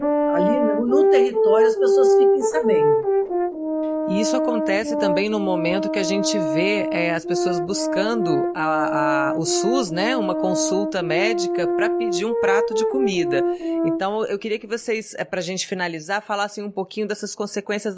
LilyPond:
\new Staff \with { instrumentName = "horn" } { \time 4/4 \tempo 4 = 137 d'2 g'4 a'4 | g'4. a'16 ais'16 a'4 g'8 f'8 | dis'2. d'4 | dis'1~ |
dis'8 f'4 dis'4 f'4 dis'8~ | dis'4. f'4 dis'4.~ | dis'4 f'2. | ais'4 a'8 g'8 f'4 e'4 | }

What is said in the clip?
ali no território as pessoas fiquem sabendo. E isso acontece também no momento que a gente vê é, as pessoas buscando a, a, o SUS, né, uma consulta médica para pedir um prato de comida. Então, eu queria que vocês, é, para a gente finalizar, falassem um pouquinho dessas consequências